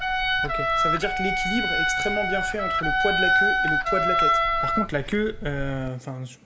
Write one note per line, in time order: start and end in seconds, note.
0.00 0.48 F#5
0.48 0.99 E5
1.00 2.54 F#5
2.58 2.82 E5
2.82 3.84 F#5
3.84 4.87 E5